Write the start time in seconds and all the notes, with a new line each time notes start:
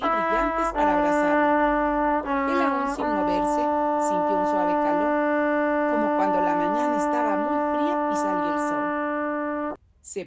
0.02 E4
0.74 D4
2.24 C#4
3.00 D4